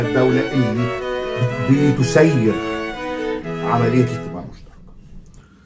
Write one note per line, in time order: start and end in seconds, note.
0.00 0.24 D4
0.00 0.26 D4
0.00 0.50 A4
0.00 0.75 F#5
0.26 0.51 C#4
0.26 0.51 E4
0.50 0.76 B3
0.50 1.49 F#4
0.50 0.74 D5
0.76 0.98 A#3
0.76 1.00 C#5
0.76 1.01 E5
0.98 1.22 B3
0.98 1.74 B4
0.98 1.49 D#5
1.24 1.48 A3
1.49 1.71 G#3
1.49 1.98 B3
1.49 1.73 E5
1.71 1.95 F#3
1.71 1.98 A4
1.71 1.98 F#5
1.98 2.45 E3
1.98 2.95 E4
1.98 2.46 G#4
1.98 2.47 G#5
2.45 2.94 A3
2.45 2.93 C#5
2.45 3.43 F#5
2.93 3.42 B3
2.93 3.43 D#4
2.93 3.17 B4
3.17 3.41 A4
3.42 4.40 E3
3.42 4.40 B3
3.42 4.40 G#4
3.42 4.40 E5